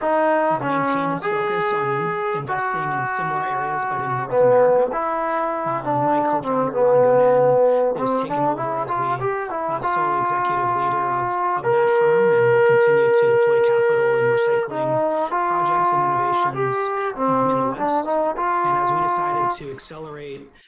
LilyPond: \new Staff \with { instrumentName = "trombone" } { \time 4/4 \tempo 4 = 98 dis'4 cis'4 gis'2 | fis'2. b4 | e'4. d'4 c'8 b4~ | b4 c'8 d'8 e'8 f'8 g'8 e'8 |
f'2. ais'4~ | ais'1 | dis'4 f'2 g'4 | c'4 d'8 dis'8 f'2 | }